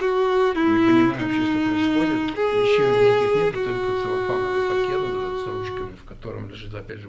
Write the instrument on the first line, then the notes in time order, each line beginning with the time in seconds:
violin
0.00 F#4
0.55 E4
1.18 D#4
2.35 G#4
3.53 F#4